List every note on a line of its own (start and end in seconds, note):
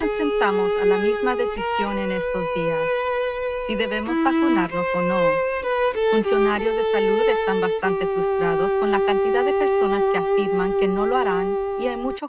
0.00 1.56 G#4
1.57 1.86 A#4
1.86 4.05 B4
4.07 4.69 E4
4.70 5.62 C5
5.62 5.94 B4
5.95 6.23 A4
6.23 6.55 G4
6.57 7.81 A4
7.81 12.19 G4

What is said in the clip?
enfrentamos a la misma decisión en estos días, si debemos vacunarnos o no. Funcionarios de salud están bastante frustrados con la cantidad de personas que afirman que no lo harán y hay mucho